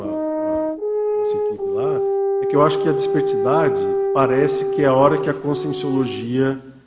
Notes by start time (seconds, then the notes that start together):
0.00 D#4
0.78 G#4
1.58 G4
5.47 F#4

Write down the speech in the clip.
a, nossa equipe lá, é que eu acho que a desperticidade parece que é a hora que a conscienciologia